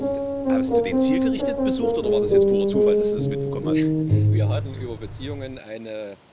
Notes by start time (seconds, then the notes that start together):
0.00 C#4
0.44 C4
0.70 A#3
0.91 C4
1.38 C#4
1.57 C4
1.82 A#3
2.02 G#3
2.29 G3
2.72 G#3
3.17 C#3
3.63 D#3
4.08 G#2